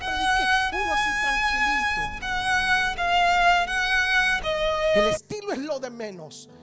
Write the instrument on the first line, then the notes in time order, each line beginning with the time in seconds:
violin
0.00 F#5
0.72 G#5
2.21 F#5
2.97 F5
3.67 F#5
4.43 D#5